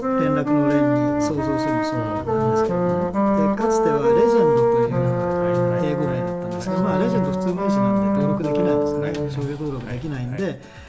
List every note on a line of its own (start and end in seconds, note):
0.00 0.43 C4
0.43 1.32 D4
1.36 2.24 D#4
2.25 2.67 A3
2.67 3.11 F3
3.12 3.56 G3
3.56 4.00 A3
4.01 4.89 A#3
4.89 6.65 F3
6.65 7.53 F#3
7.55 8.39 G3
8.39 9.28 D3